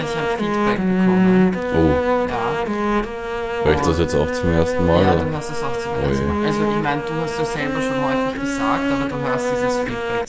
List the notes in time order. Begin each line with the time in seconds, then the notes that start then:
0.00 A#3
0.38 G#3
0.77 F#3
1.54 B3
2.29 A#3
2.66 G#3
3.03 A#3
3.81 B3
5.32 A#3
6.09 G#3
6.84 A#3
7.58 C4
8.36 C#4
9.10 B3
9.88 A#3